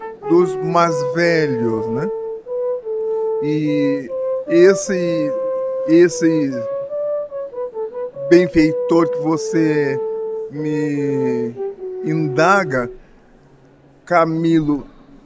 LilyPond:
\new Staff \with { instrumentName = "horn" } { \time 4/4 \tempo 4 = 148 a'8 gis'8 fis'4 b'4 a'4~ | a'2 b'4 a'4~ | a'4 b'4 c''4 d''4 | c''2. b'4 |
cis''4 d''4 cis''8 b'8 a'8 b'8 | cis''4 b'2 a'4~ | a'2 ais'4 a'4~ | a'8 g'8 fis'2. | }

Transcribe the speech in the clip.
dos mais velhos, né? E esse esse benfeitor que você me indaga, Camilo